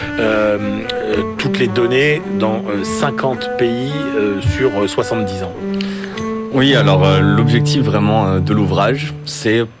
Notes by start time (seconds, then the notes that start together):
0.00 D4
0.56 C4
0.82 B3
1.10 A3
1.40 G3
1.67 F#3
2.21 G3
2.77 A3
3.35 B3
3.88 C#4
4.45 D4
4.99 B3
5.58 G3
6.14 A3
6.68 D3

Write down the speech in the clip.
euh, toutes les données dans 50 pays sur 70 ans. Oui, alors l'objectif vraiment de l'ouvrage, c'est